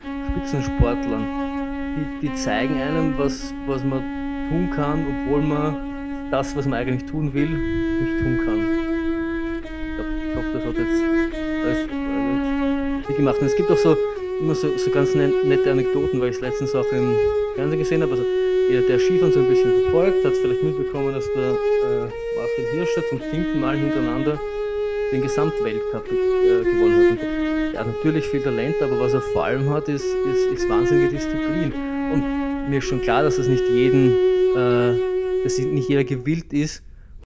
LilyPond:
\new Staff \with { instrumentName = "viola" } { \time 4/4 \tempo 4 = 53 cis'2 c'4 cis'4~ | cis'2~ cis'8 e'4.~ | e'8 dis'4 e'8 dis'8 cis'4 gis'8~ | gis'8 fis'2 gis'4 fis'8~ |
fis'2~ fis'8 gis'4 ais'8~ | ais'8 dis'4 gis'4. fis'8 f'8 | dis'8 gis'2 fis'8 f'8 dis'8 | cis'4 fis'2. | }